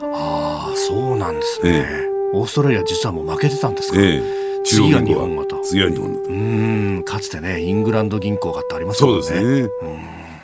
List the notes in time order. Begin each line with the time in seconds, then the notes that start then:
0.00 D4
0.62 G4
1.24 A#4
1.55 A4
1.86 G4
2.52 A4
3.11 G4
7.49 A4
8.13 B4